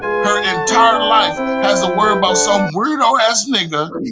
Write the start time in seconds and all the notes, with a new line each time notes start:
0.00 G#3 F4 B4 G#5
0.43 F#3 F#4 A4 A5
0.67 C4 E4
0.88 B3 D4 G5
0.94 D5
1.35 C4 E4 C5
1.82 F3
2.01 G3 B4
2.25 A3 D4 C5 F#5
2.47 B3 D5